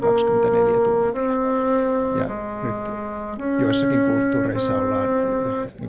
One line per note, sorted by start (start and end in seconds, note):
0.00 1.13 A#3
1.13 2.26 C4
2.27 3.37 G#3
3.37 4.50 C#4
4.53 5.66 C4